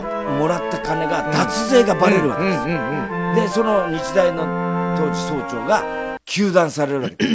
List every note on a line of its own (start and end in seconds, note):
0.00 0.42 G#3
0.00 0.84 E4
0.00 0.41 B4
0.00 0.24 E5
0.25 0.44 D5
0.42 0.83 A3
0.42 1.23 A4
0.42 0.85 C#5
0.85 1.04 D4
0.85 1.66 D4
0.85 1.66 F#5
1.04 1.24 C#4
1.23 1.46 B3
1.23 1.85 D5
1.46 1.66 A3
1.66 1.86 G3
1.66 2.07 G4
1.66 1.86 G5
1.86 2.26 A3
1.86 2.07 C5
1.86 2.27 A5
2.07 2.27 F4
2.07 2.69 D5
2.26 2.67 A#3
2.26 2.48 E4
2.26 3.10 G5
2.49 2.70 D4
2.70 2.91 A3
2.70 3.09 E4
2.70 2.91 C5
2.91 3.10 G3
2.91 3.07 A#4
3.07 3.50 F3
3.07 3.91 F4
3.07 3.48 A4
3.07 3.50 A5
3.50 3.91 A#3
3.50 3.91 D5
3.50 4.12 G5
3.92 4.36 C4
3.92 4.33 E4
3.92 4.36 C5
4.13 5.78 F5
4.33 5.39 F3
4.33 5.34 C4
4.33 5.38 A4
5.34 5.79 A#3
5.34 5.75 C#4
5.34 6.17 A#4
5.78 6.17 C4
5.78 6.17 D#4
5.78 6.17 G5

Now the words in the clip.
もらった金が脱税がバレるわけですよ、でその日大の当時総長が糾弾されるわけ。